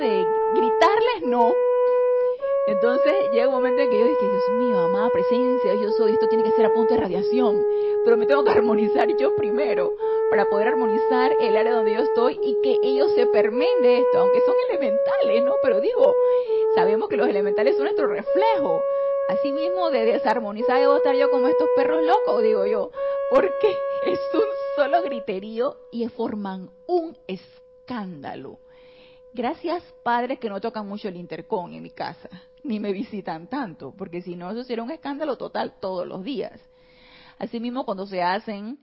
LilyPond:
\new Staff \with { instrumentName = "horn" } { \time 4/4 \tempo 4 = 51 a'4 b'4 cis''4 b'4~ | b'4 a'4 gis'2~ | gis'8 a'2 gis'4 b'8~ | b'8 cis''4 b'8 a'8 gis'4 cis''8~ |
cis''4. b'2 cis''8~ | cis''4. b'2~ b'8~ | b'1~ | b'1 | }